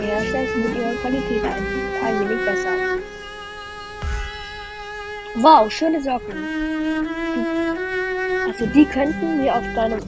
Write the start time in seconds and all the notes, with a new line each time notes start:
0.00 A4
0.72 G#4
1.51 G4
2.25 F#4
2.98 G#4
6.31 D#4
7.04 E4
7.75 F#4
8.49 G4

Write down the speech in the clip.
herstellst, wird ihre Qualität ein, ein wenig besser. Wow, schöne Socken. Du, also die könnten wir auf deinem